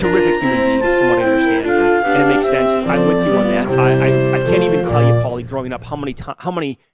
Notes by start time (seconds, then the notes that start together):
0.00 D4 F4 A#4 A#5
0.40 C4 E4 C5
0.80 F4 A5
1.19 C4 E4 G5
1.44 A#4
1.62 D4 F4 A4 F5
2.03 B3 D4 G4
2.42 C4 E5
2.83 F3 A4 D5
3.25 G3 B3 G4
3.43 F4
3.66 C3 G3 E4 C5
4.43 F3 A3 F4
4.84 A#2 A#3 D5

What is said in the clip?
Terrific human beings, from what I understand, Okay. and it makes sense. I'm with you on that. I I, I can't even tell you, Paulie, growing up, how many ti how many